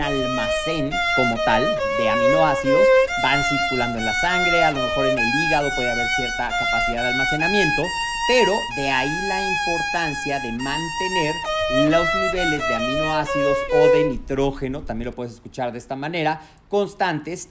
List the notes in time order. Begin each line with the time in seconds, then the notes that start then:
0.02 D#5
0.90 F5
1.35 D#5
1.78 C#5
2.64 C5
3.07 F5
3.98 F#5
4.28 F5
4.75 D#5
5.17 G#5
5.60 F#5
6.49 F5
6.97 F#5
7.39 G#5
7.83 A#5
8.71 G#5
10.58 A#5
11.44 D#5
11.90 E5
12.36 F#5
12.59 E5
12.78 D#5
13.26 C#5
13.69 B4